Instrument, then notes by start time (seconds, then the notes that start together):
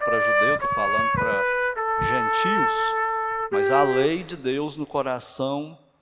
trumpet
0.00 D5
0.60 C#5
1.16 B4
1.76 A4
3.52 G4